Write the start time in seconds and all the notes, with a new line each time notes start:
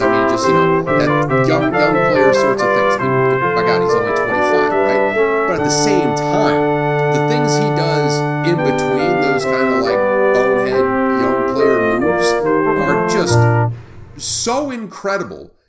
0.00 C4 E4 G4
0.42 E3 G4 C5
0.84 D3 G4 C5 E5
1.05 F4 B4 D5
1.28 C3 G4 C5 E5
1.49 D5 F5
1.60 E5 G5
1.69 F3 A4 D5 F5
1.93 C5 E5
2.13 G3 D4 D5
2.34 E4 C5
2.57 F4 B4 D5
2.99 C3 E4 G4 C5
3.40 F3 F4 A4
3.88 A#3 D5
4.05 E4 G#4
4.27 B3 D4 F#4
4.48 A3
4.70 G3 B4 E5
5.13 A3 C#4 A4
5.56 D3 D4 F#5
8.55 B3 G4 G5
8.98 F5
9.40 C4 E5
9.85 G3 B3 D5
10.70 C4 G4
11.15 E4
11.55 A3 F4 D#5
12.00 A#3 D5
12.40 D#3 G4 C5
12.63 A3
12.75 G3
12.85 F3 A3 F4
13.26 A#2 D4 A#4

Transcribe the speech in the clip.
I mean, it just, you know, that young young player sorts of things. I mean, by God, he's only 25, right? But at the same time, the things he does in between those kind of like bonehead young player moves are just so incredible